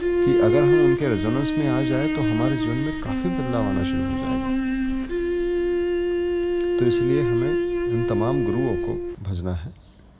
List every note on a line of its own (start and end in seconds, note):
0.00 0.99 F4
0.99 3.02 D#4
3.05 5.08 C4
5.08 9.15 F4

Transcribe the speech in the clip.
कि अगर हम उनके रेजोनेंस में आ जाए तो हमारे जीवन में काफ़ी बदलाव आना शुरू हो जाएगा। तो इसलिए हमें इन तमाम गुरुओं को भजना है,